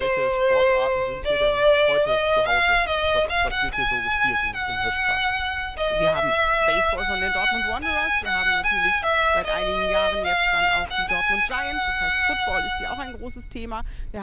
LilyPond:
\new Staff \with { instrumentName = "violin" } { \time 4/4 \tempo 4 = 146 c''2. d''4~ | d''4 dis''4 f''4 dis''4 | f''8 fis''8 gis''2 fis''4~ | fis''2 dis''4 e''4~ |
e''4 fis''2 gis''4 | fis''4 gis''4 e''4 dis''4~ | dis''4 f''4. fis''8 gis''4 | fis''1 | }